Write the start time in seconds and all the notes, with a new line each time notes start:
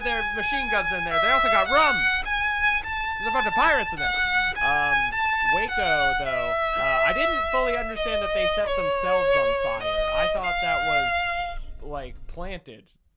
0.00 G#5
1.10 E5
1.65 F#5
2.25 G#5
2.83 A5
3.96 F#5
4.55 G#5
5.11 A5
5.68 F#5
6.25 E5
7.95 D#5
8.66 C#5
9.80 D#5
10.43 F5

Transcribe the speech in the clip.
there machine guns in there, they also got rum. There's a bunch of pirates in there. Um, Waco, though, uh, I didn't fully understand that they set themselves on fire. I thought that was like planted